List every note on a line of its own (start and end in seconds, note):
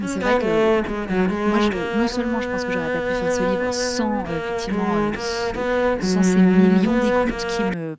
0.01 0.21 C#4
0.21 0.41 B3
0.41 0.83 A3
0.87 1.08 G#3
1.09 1.29 F#3
1.29 1.72 G#3
1.72 2.11 A#3
2.11 4.25 B3
4.25 4.68 A#3
4.71 5.14 G#3
5.15 5.54 A#3
5.54 5.97 B3
6.02 6.84 F#3
6.84 7.27 B3
7.29 7.72 A#3